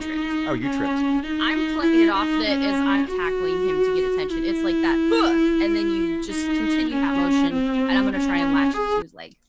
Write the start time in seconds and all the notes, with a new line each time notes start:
0.00 D#4
0.62 C#4
1.23 D#4
1.81 E4
2.14 D#4
2.45 C#4
3.08 F#4
4.29 E4
6.28 D#4
6.90 C#4
7.50 C4
8.13 C#4
8.73 G#4